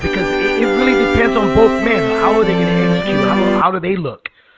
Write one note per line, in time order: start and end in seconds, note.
0.00 1.23 B3
0.00 1.20 D4
0.00 1.80 G4
0.00 0.61 G5
0.62 1.23 F5
1.20 3.02 C4
1.20 1.83 C4
1.20 2.42 E5
1.80 2.42 A3
1.80 3.01 A4
2.42 3.02 F3
2.42 3.62 D5
3.02 3.62 G3
3.02 3.62 B3
3.02 3.35 G4
3.35 3.62 F4